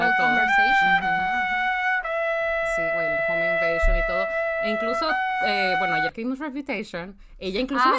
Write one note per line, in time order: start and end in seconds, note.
0.00 0.49 F#5
0.49 0.99 G5
1.01 2.03 F#5
2.03 5.08 E5
5.08 6.09 F#5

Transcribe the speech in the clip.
A y todo. conversation. Uh -huh. ajá, ajá. Sí, güey, el home invasion y todo. E incluso, eh, bueno, ayer que vimos Reputation, ella incluso ah.